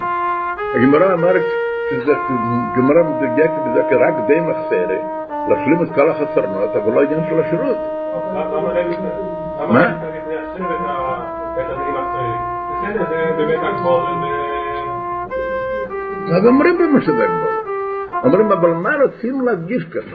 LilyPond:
\new Staff \with { instrumentName = "trombone" } { \time 4/4 \tempo 4 = 102 f'4 gis'4 ais'4. f'8~ | f'4 dis'2.~ | dis'4 d'4 dis'2~ | dis'1~ |
dis'2 f'4 e'4 | f'2 e'4 f'4~ | f'2 c''4 g'4 | f'8 g'8 a'4 g'8. f'16 e'4 | }